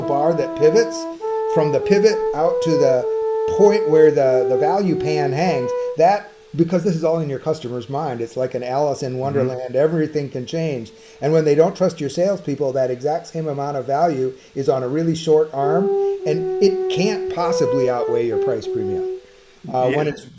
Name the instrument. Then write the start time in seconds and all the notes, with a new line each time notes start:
horn
0.00 E4
1.20 A4
1.78 G#4
2.09 A4
2.39 B4
2.99 A4
4.19 G4
4.80 F#4
5.42 B4
5.98 A4
15.60 G4
16.19 F#4
17.39 B4
17.96 A4
18.30 G4
18.62 F#4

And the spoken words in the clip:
bar that pivots from the pivot out to the point where the, the value pan hangs. That, because this is all in your customer's mind, it's like an Alice in Wonderland. Mm-hmm. Everything can change. And when they don't trust your salespeople, that exact same amount of value is on a really short arm, and it can't possibly outweigh your price premium. Uh, yeah. When it's